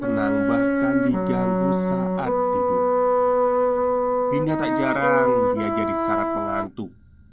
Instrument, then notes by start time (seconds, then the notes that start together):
bassoon
0.00 C#4
1.12 F#3
2.24 B3
4.45 D#4
4.99 B3
5.55 E4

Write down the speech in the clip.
tenang, bahkan diganggu saat tidur. Hingga tak jarang dia jadi sangat mengantuk